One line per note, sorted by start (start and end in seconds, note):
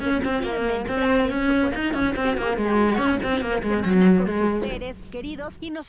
0.00 0.21 C#4
0.24 0.43 C4
0.43 0.85 A#3
0.88 1.30 C4
1.30 1.72 C#4
1.74 1.93 D#4
1.93 2.14 C#4
2.16 2.37 C4
2.37 2.57 A#3
2.57 2.97 G#3
2.97 3.19 C#4
3.23 3.41 C4
3.41 3.62 A#3
3.62 3.84 G#3
3.85 4.26 F#3
4.26 4.68 G#3